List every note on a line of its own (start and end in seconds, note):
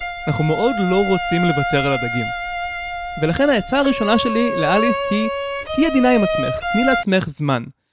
0.00 3.83 F5
3.83 5.65 C#5
5.66 6.57 D#5
6.61 7.03 F5